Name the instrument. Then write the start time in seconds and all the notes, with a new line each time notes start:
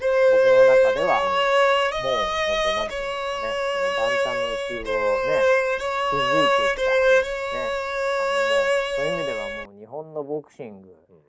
violin
0.00 C5
0.95 C#5
1.91 D#5
2.89 C#5
4.85 C5
5.79 C#5
6.77 C5
7.23 C#5